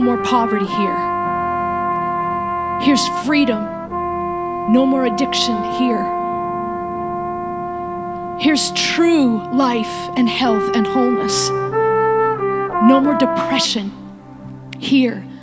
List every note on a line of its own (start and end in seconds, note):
0.00 0.65 G4
0.66 3.25 F4
3.25 3.89 E4
3.89 10.41 F4
10.44 11.71 G4
11.71 12.36 A4
12.38 12.70 G4
12.72 13.03 F4
13.03 13.68 E4